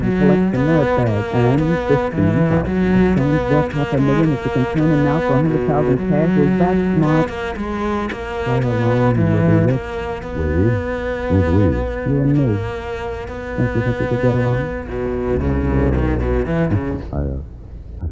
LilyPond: \new Staff \with { instrumentName = "cello" } { \time 4/4 \tempo 4 = 113 fis4 b4 ais4 b4 | e4 fis4 b4 ais8 gis8 | ais4 b4~ b16 b,4 fis8.~ | fis4~ fis16 b8 ais8 gis4 ais8.~ |
ais16 b4 e4 ais4 b8.~ | b2.~ b16 ais8.~ | ais4 b2. | b,4 cis4 dis8 b,8 e8 cis8 | }